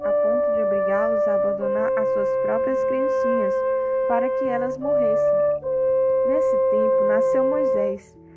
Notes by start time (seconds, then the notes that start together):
0.00 D5
1.60 C5
4.80 D5
5.62 C5